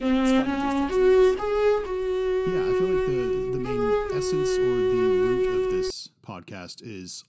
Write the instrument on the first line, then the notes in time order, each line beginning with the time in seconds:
viola
0.00 C4
0.44 C#4
0.89 F#4
1.38 G#4
1.85 F#4
3.64 G#4
4.09 F#4